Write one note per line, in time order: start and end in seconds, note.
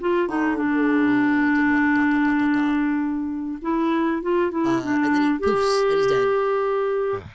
0.00 0.28 F4
0.28 0.55 D#4
0.55 3.58 D4
3.61 4.21 E4
4.21 4.50 F4
4.50 4.81 E4
4.82 5.39 D4
5.39 7.21 G4